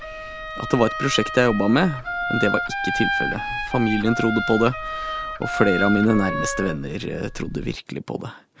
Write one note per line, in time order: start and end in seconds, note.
0.00 2.02 D#5
2.03 2.69 F5
2.69 3.36 G5
3.36 3.70 G#5
3.70 4.04 G5
4.04 4.71 F5
4.71 5.38 D#5
5.40 6.07 F5
6.07 6.74 C#5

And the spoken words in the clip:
at det var et prosjekt jeg jobba med, men det var ikke tilfellet. Familien trodde på det, og flere av mine nærmeste venner eh, trodde virkelig på det.